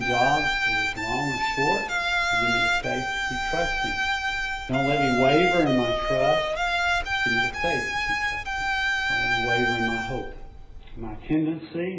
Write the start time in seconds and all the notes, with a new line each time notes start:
0.00 G5
0.96 A5
1.88 F5
2.83 G5
4.73 F5
5.65 D#5
6.56 F5
7.05 G5
7.53 G#5
8.45 G5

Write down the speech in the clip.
the job is long or short, give me the faith to keep trusting. Don't let me waver in my trust. Give me the faith to keep trusting. Don't let me waver in my hope. My tendency,